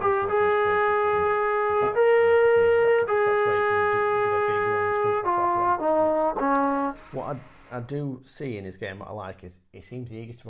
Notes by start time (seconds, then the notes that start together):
0.00 G4
0.28 G#4
1.95 A#4
3.07 G#4
5.24 F4
5.79 D#4
6.39 C#4